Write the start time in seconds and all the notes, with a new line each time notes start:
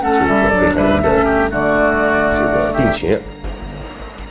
0.00 A3 C#4 A4 F#5
0.27 G3 E5
0.49 F#3 D4 D5
0.76 G3 B4 E5
1.02 A3 C#4 A4
1.25 G4
1.49 D3 A3 F#4 D5
2.72 G4 E5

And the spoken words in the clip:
这个被害人的这个病情。